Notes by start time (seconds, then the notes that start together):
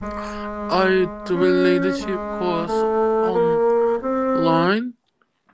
0.01 G#3
1.32 C#4
1.99 G#3
2.66 A3
3.32 A#3
4.01 C4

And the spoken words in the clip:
I do a leadership course online,